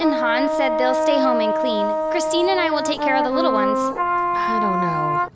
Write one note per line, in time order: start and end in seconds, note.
0.00 2.97 D#4
2.98 3.29 D4
3.29 3.95 C4
3.96 5.28 F4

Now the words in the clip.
and Hans said they'll stay home and clean. Christine and I will take care of the little ones. I don't know.